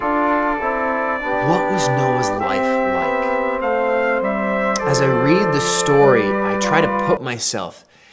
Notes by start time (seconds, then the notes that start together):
0.00 D4 F4 A4 D5
0.60 C4 E4
1.20 B3 D4 G4
2.39 C4 E5
2.99 B3
3.61 A3 C5 F5
4.21 G3 E5
4.79 F3 A4 D5
5.99 G3 G4 B4
6.62 F4